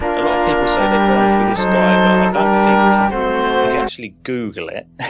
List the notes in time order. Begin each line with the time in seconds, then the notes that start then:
0.00 A#3 D4 F4 A#4
0.78 G3 G4
1.55 F#3 D#4 A4 C5
2.32 G3 D4 G4 A#4
3.09 A3 C4 F#4 C5